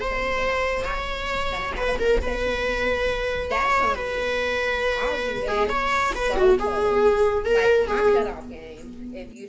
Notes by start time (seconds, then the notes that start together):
0.00 C5
0.84 C#5
1.76 B4
1.99 A#4
2.21 B4
3.51 C#5
3.95 B4
5.47 G#4
5.69 C#5
6.15 B4
6.36 F#4
6.59 G#4
7.45 A#4
7.87 G#4